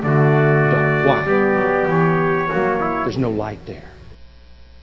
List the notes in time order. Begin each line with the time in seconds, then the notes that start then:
0.00 D3 A3 D5
0.06 F#4
1.24 G3 B3 G4
1.55 F#3
1.87 E3 C#5
2.48 F#3 A#3 F#4
2.80 E4